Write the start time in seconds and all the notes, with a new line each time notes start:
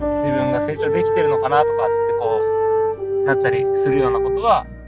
0.00 D4
0.75 A4
1.48 A#4
2.21 A4
2.98 G4